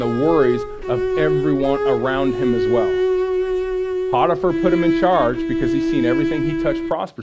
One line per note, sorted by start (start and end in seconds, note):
0.00 0.79 G#4
0.82 1.63 F#4
1.63 2.04 G#4
2.04 4.49 F#4
4.49 5.10 E4
5.11 5.32 D#4
5.34 6.91 E4